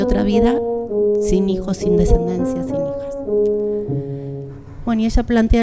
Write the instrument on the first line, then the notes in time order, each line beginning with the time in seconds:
tuba
0.00 B3
0.31 A#3
0.89 G#3
1.47 F#3
1.81 G#3
2.07 A#3
2.38 C4
2.69 C#4
3.25 G#3
3.88 C#3